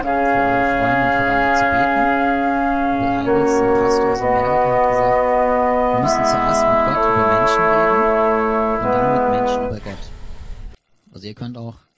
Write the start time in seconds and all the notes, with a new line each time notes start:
0.00 C#3 C#4 G#4 F5
3.24 A#3 F#4 C#5
4.19 B3 D#5
6.01 G#3 E4 E5
6.94 A3 C#5
8.80 G#3 B3 B4